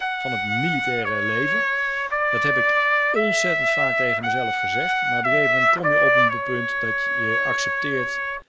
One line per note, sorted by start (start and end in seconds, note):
0.00 1.04 F#5
1.04 2.09 C#5
2.11 3.15 D5
3.15 4.20 E5
4.22 5.23 F#5
5.23 5.76 E5
5.83 6.29 D5
6.29 8.40 C#5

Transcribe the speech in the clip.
van het militaire leven. Dat heb ik ontzettend vaak tegen mezelf gezegd. Maar op een gegeven moment kom je op een punt dat je accepteert